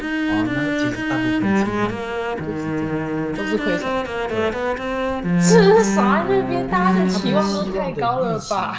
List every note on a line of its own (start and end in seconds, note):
0.00 0.46 D#4
0.46 0.94 D4
0.95 1.42 D#4
1.42 1.65 G3
1.65 1.89 G#3
1.89 2.37 A#3
2.39 3.35 D#3
3.36 3.58 D#4
3.58 3.81 D4
3.81 4.05 C4
4.05 4.29 A#3
4.29 4.53 A3
4.53 4.77 B3
4.77 5.23 C4
5.23 5.71 F3
5.75 6.20 G3
6.20 6.68 C3
6.70 7.18 F#3
7.18 7.66 G3